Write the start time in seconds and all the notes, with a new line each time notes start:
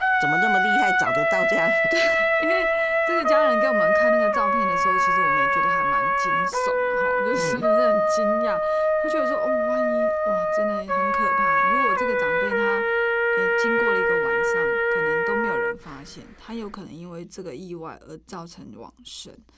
0.00 F#5
1.06 E5
3.24 D#5
4.33 C#5
6.53 B4
7.61 D#5
10.87 C#5
11.97 B4
12.51 A#4